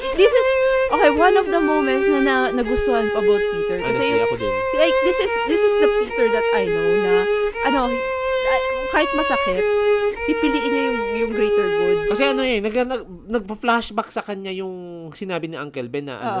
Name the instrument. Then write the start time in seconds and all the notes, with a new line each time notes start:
violin
0.00 C5
0.18 D5
0.32 C5
0.89 A#4
1.17 G#4
1.46 G4
2.64 G#4
3.78 A#4
4.38 C5
5.24 A#4
5.49 G#4
6.09 A#4
6.66 G#4
7.52 A#4
7.82 C5
8.97 C#5
9.55 G#4
10.15 A#4
11.31 G#4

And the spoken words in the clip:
this is, okay, one of the moments na, na nagustuhan ko about Peter. Kasi Honestly, yung, ako din. like, this is, this is the Peter that I know na, ano, ah, kahit masakit, pipiliin niya yung, yung greater good. Kasi ano eh, nag, nag, nagpa-flashback sa kanya yung sinabi ni Uncle Ben na ano